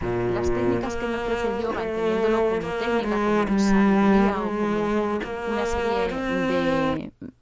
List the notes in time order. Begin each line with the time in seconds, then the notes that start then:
0.01 A#2
0.83 A#3
1.75 A3
2.61 A#3
3.04 G#3
3.48 G3
4.33 G#3
5.23 A#3
6.09 C4